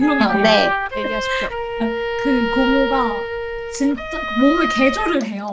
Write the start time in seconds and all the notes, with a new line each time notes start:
0.00 G#4
0.28 G4
0.91 C5
1.49 A#4
3.96 D#5